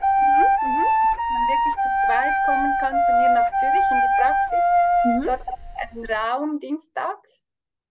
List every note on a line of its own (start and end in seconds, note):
0.00 0.57 G5
0.57 1.15 A5
1.17 1.75 A#5
1.76 2.91 G5
2.91 3.50 F5
3.51 4.48 G5
4.48 5.21 F5